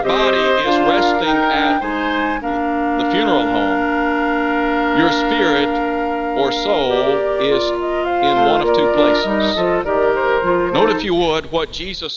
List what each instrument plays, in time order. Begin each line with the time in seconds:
0.00 bassoon C4, clarinet G4, oboe C5, flute D#5
0.63 bassoon D4, clarinet F4, flute F5
0.94 oboe A#4
1.20 clarinet D#4, bassoon D#4, flute G5
1.51 clarinet D4
1.79 bassoon G#3, clarinet D#4, oboe C5, flute G#5
2.40 bassoon A#3, clarinet D4, oboe A#4, flute F5
6.87 clarinet G4, flute D5
7.48 clarinet F4
7.79 flute D#5
8.04 oboe C5, flute F5
8.34 bassoon A3
8.61 bassoon A#3, oboe A#4, flute D5
8.93 bassoon D4
9.21 bassoon G3, clarinet D#4, flute D#5
9.55 bassoon F3, clarinet F4, oboe A4
9.84 bassoon D#3, clarinet G4, oboe A#4, flute D5
10.14 flute C5
10.42 bassoon F3, clarinet F4
10.72 clarinet D#4, oboe A4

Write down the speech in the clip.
body is resting at the funeral home, your spirit or soul is in one of two places. Note, if you would, what Jesus